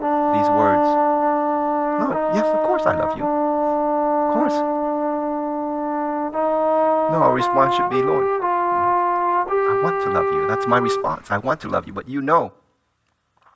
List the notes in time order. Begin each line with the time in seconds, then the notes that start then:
0.00 D4
2.12 D#4
3.17 D4
6.32 D#4
7.38 F4
7.90 G4
8.41 F4
9.48 G4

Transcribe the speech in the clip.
these words Lord, yes, of course I love you. Of course. No, our response should be, Lord, you know, I want to love you. That's my response. I want to love you, but you know.